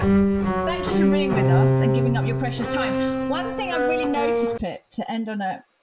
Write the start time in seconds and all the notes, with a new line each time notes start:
0.00 G3
0.44 F#3
0.90 G3
1.32 C3
2.63 C4
3.70 B3
4.13 A#3